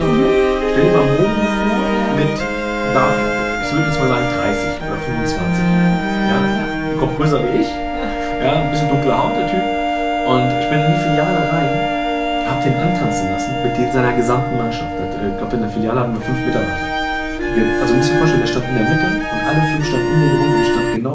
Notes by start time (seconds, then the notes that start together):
0.00 C4 D#4 G4 D#5
0.60 G#4
1.18 G3 A#4
2.38 G#3 C5 F5
3.60 A#3 D4 A#4
4.79 D#3 D#4 G5
5.39 F3
6.00 G3
6.58 D#3
7.20 A#3 D4 F5
16.18 D#4 G5
17.39 D4 F4 G#5
18.59 D#4 G5
19.20 G#5
19.78 D4 F4 A#5